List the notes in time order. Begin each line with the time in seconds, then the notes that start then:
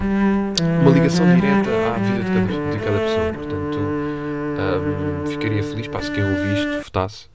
0.00 G3
0.57 E3
1.13 F3
1.39 G3
1.64 A3
1.96 G3
2.20 F#3
2.51 D3
2.78 A3
3.34 D3
5.99 D4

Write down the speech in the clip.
uma ligação direta à vida de cada, de cada pessoa. Portanto, um, ficaria feliz pá, se quem ouvir isto votasse.